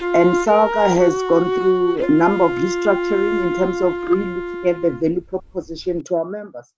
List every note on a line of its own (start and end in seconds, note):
0.00 0.47 F4
0.47 0.97 A#4
0.98 1.98 F#4
2.00 5.00 F4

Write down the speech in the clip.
And SALGA has gone through a number of restructuring in terms of re-looking at the value proposition to our members.